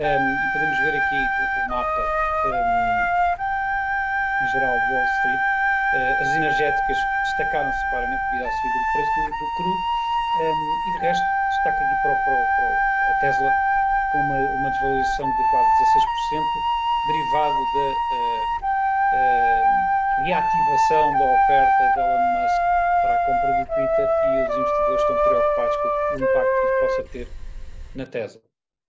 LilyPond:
\new Staff \with { instrumentName = "flute" } { \time 4/4 \tempo 4 = 71 g''2 dis''4 f''4 | g''1~ | g''2 a''4 ais''4~ | ais''4 g''2.~ |
g''2 a''4 ais''4~ | ais''2 g''2 | a''4 g''4 f''2 | e''4 d''2 c''4 | }